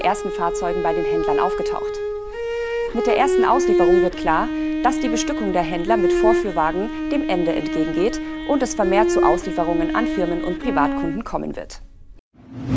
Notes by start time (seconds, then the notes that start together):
0.00 G#4
2.33 A#4
2.94 G#4
3.19 F#4
3.51 F4
4.13 D#4
5.86 F4
6.46 D#4
8.81 F4
9.42 D#4
10.60 C#4